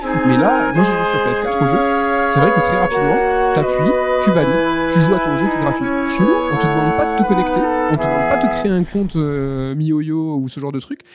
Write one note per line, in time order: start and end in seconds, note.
0.00 0.73 C4
0.00 0.73 D#4
0.00 0.37 G#4
0.00 1.44 G#5
0.37 0.73 A#4
0.73 1.47 G#3
0.73 2.90 G#4
0.73 1.45 C5
1.44 2.35 C#4
1.44 3.60 C#5
1.44 2.89 F5
2.35 2.89 B3
2.89 3.61 A#3
2.89 4.35 F#4
2.89 3.61 F#5
3.60 4.36 B3
3.60 5.77 B4
3.60 4.33 D#5
4.34 5.07 E3
4.34 7.24 E4
4.34 6.51 G#5
5.07 5.43 E4
5.43 5.79 D#4
5.79 6.15 C#4
5.79 7.22 C#5
6.17 6.53 B3
6.52 7.25 A3
6.52 7.94 F#5
7.22 7.93 B3
7.22 7.96 D#4
7.22 7.58 B4
7.62 7.97 A4
7.93 8.66 E3
7.93 8.68 B3
7.93 8.70 G#4
7.93 8.66 E5